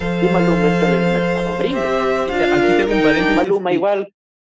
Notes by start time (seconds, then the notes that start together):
0.00 F3 A4 C5 F5
1.72 C4 G4 E5
2.28 D4 F4 F5
2.60 A#4
2.87 D#4 G5
3.16 D4